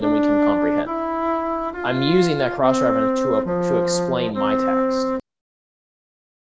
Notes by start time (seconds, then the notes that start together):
0.00 D4
0.86 E4
1.73 F4
2.60 C4
3.45 F3
4.34 C4